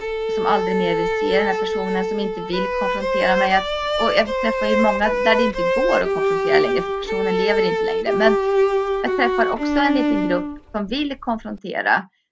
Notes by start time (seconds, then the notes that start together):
0.00 A4
2.51 B4
3.00 C5
3.49 D5
4.26 C5
5.02 B4
5.54 C5
6.03 G4
7.07 A4
8.05 G4
9.05 F#4
9.58 D4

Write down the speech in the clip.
som aldrig mer vill se den här personen, som inte vill konfrontera mig. Och jag träffar ju många där det inte går att konfrontera längre, för personen lever inte längre. Men jag träffar också en liten grupp som vill konfrontera.